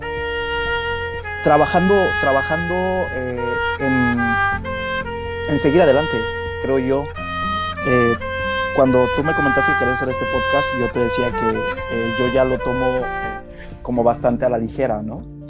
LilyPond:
\new Staff \with { instrumentName = "oboe" } { \time 4/4 \tempo 4 = 143 ais'2. gis'4~ | gis'1 | ais'4 gis'4 g'4 c''4 | ais'1~ |
ais'4 dis''4. d''4 c''8~ | c''4 b'4 g'2 | c''2 b'4 a'8 b'8 | c''2 b'4 g'4 | }